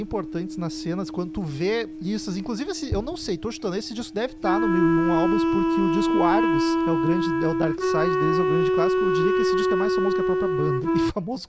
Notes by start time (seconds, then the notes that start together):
0.00 D#4
4.42 E4
7.77 F#4
10.82 E4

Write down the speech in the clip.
importantes nas cenas, quando tu vê listas, inclusive esse, eu não sei, tô chutando, esse disco deve estar no 1001 álbuns, porque o disco Argus é o grande, é o Dark Side deles, é o grande clássico, eu diria que esse disco é mais famoso que a própria banda, e famoso